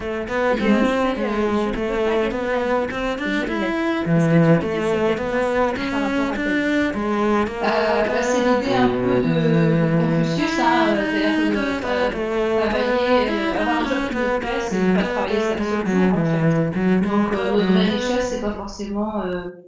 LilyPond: \new Staff \with { instrumentName = "cello" } { \time 4/4 \tempo 4 = 104 a8 b8 c'4 gis4 a4 | b4 c'8 d'8 e'4 e4 | a4 b4 cis'4 d'4 | gis4 ais4 b4 b,4 |
e2 e'4 dis'4 | cis'8 b8 a4 b4 e'8 dis'8 | cis'8 b8 ais8 fis8 b8 a8 gis8 fis8 | e4 fis8 gis8 ais8 fis8 b4 | }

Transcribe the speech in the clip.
Et mhm. c'est Je ne veux pas gagner ma vie, je l'ai. Est-ce que tu veux dire ce qu'elle t'inspire par rapport à ta vie? Bah, C'est l'idée un peu de, de Confucius, hein, c'est-à-dire que de travailler, avoir un job qui nous plaît, c'est de ne pas travailler un seul jour en fait. Donc notre vraie richesse, c'est pas forcément